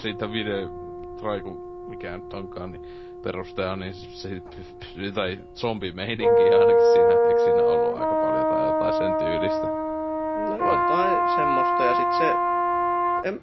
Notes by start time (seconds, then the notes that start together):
0.00 F4
6.20 A#3
7.97 D#4
10.59 F4